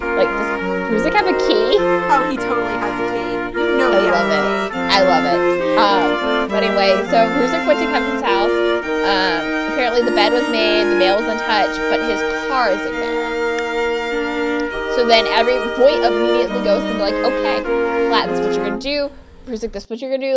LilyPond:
<<
  \new Staff \with { instrumentName = "violin" } { \time 4/4 \tempo 4 = 102 ais'2 c''2 | ais'2 d''4 e''4 | f''4 c''4 d''4 e''4 | f''2 d''4 g''4~ |
g''4 ais''4 gis''4 g''4~ | g''2 f''2~ | f''4 dis''2 d''4 | dis''4 c''4 ais'4 gis'4 | }
  \new Staff \with { instrumentName = "trumpet" } { \time 4/4 f'4 ais'2 a'4 | f'2 ais'2 | a'4. g'8 f'4 g'4 | a'4 c''4 ais'2~ |
ais'1~ | ais'1~ | ais'1~ | ais'4 gis'4 f'2 | }
  \new Staff \with { instrumentName = "viola" } { \time 4/4 cis'2 fis'4 f'8 dis'8 | d'2 f'4 g'4 | c'4 f'8 dis'8 d'8 c'8 ais4 | c'2 f'4 dis'4~ |
dis'4 f'8 dis'8 f'4 dis'4~ | dis'1 | d'4 g'2 f'4 | dis'2 cis'4 c'4 | }
  \new Staff \with { instrumentName = "bassoon" } { \time 4/4 ais8 gis8 fis8 f8 dis4 f4 | ais,2 ais8 a8 g4 | f2 ais8 a8 g4 | f4 a4 ais4 dis4 |
dis'4 d'2 dis'4 | dis2 ais2~ | ais4 dis2 ais4 | g4 gis4 ais4 f4 | }
>>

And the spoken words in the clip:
Like, does Ruzek have a key?" Oh, he totally has a key. You know I he has love a it. key. I love it. Um, but anyway, so Ruzek went to Kevin's house. Um, apparently the bed was made, the mail was untouched, but his car isn't there. So then every Voight immediately goes into like, okay, Platt, this is what you're gonna do. Ruzek, this is what you're gonna do.